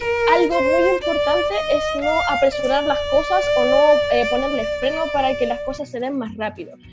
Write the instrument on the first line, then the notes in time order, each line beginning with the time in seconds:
violin
0.00 A#4
0.50 C5
1.01 D5
1.51 D#5
2.01 F5
2.51 D5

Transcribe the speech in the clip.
algo muy importante es no apresurar las cosas o no eh, ponerle freno para que las cosas se den más rápido.